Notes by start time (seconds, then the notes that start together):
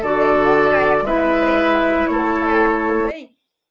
0.00 D3 F#4 A4 D5
1.01 G#3 E4 B4 E5
2.06 A3 A4 C#5